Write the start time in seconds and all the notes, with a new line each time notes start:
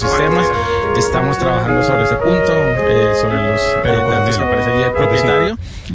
0.00 C#4 F4 G#4 C#5
0.27 B3
0.54 A#3 A#4
0.82 G#3
1.12 F#3 F#4
1.37 F3 C5
1.65 D#3 G#4 C#5 F5
1.91 C#3
2.19 F#3 A#4 D#5
2.74 G#3 G#4 C5
3.29 C#4 C#5 E5
3.83 A#3 F#4 F#5
4.38 B3 B4 D#5
4.94 A#3 G#4 E5
5.22 G#3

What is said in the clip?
sistemas. Estamos trabajando sobre ese punto, eh, sobre los Pero, eh, coronel, datos que aparece allí decir- propietario.